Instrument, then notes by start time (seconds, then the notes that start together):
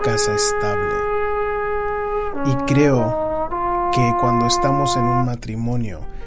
trombone
0.00 G#4
2.33 C#4
2.93 D#4
3.50 F4